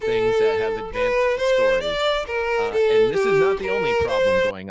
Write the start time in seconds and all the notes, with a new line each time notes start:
0.01 A4
0.93 B4
1.37 C5
1.80 D5
2.26 A#4
2.73 A4
3.13 G4
3.63 A#4
4.07 C5